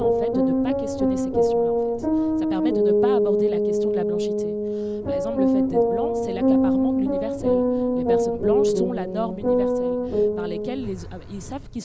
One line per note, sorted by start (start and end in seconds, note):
0.00 0.32 A#3
0.32 0.66 C4
0.66 0.98 C#4
0.98 1.32 C4
1.33 2.01 A#3
2.03 2.68 D#4
2.68 5.04 G#3
5.05 5.35 C#4
5.35 5.69 C4
5.73 6.40 A#3
6.40 7.05 C4
7.05 7.39 C#4
7.43 8.05 B3
8.05 8.39 A#3
8.41 8.73 G#3
8.73 9.41 F#3
9.43 10.10 B3
10.11 10.78 G#3